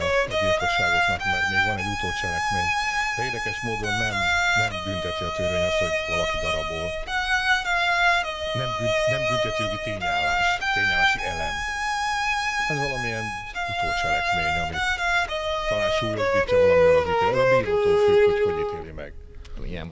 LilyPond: \new Staff \with { instrumentName = "violin" } { \time 4/4 \tempo 4 = 102 cis''8 dis''8 f''4 g''4 gis''4~ | gis''2~ gis''8 fis''8 f''4 | dis''1 | fis''4 f''4 dis''2~ |
dis''4 f''4 g''4 gis''4~ | gis''2. f''4~ | f''4 fis''8 f''8 dis''4. cis''8 | b'4 ais'8 c''8 gis'2 | }